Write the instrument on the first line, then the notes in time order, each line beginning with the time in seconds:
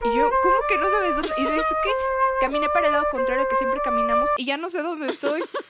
flute
0.01 A#4
0.31 C5
0.60 D5
1.27 D#5
1.87 C5
2.51 D5
3.16 C5
3.75 D5